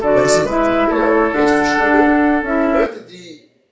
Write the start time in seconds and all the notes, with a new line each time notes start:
0.00 D3 F#4 A4 D5
0.43 G#3 E4 B4 E5
0.89 A3 A4 C#5
1.32 D3 D4 F#5
1.77 D4
2.42 C#4 E4 E5